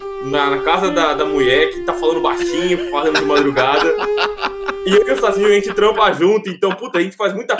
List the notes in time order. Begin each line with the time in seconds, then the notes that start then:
0.00 G4
0.84 D4
1.09 G4
1.72 F4
3.06 G4
3.51 G#4
4.36 G4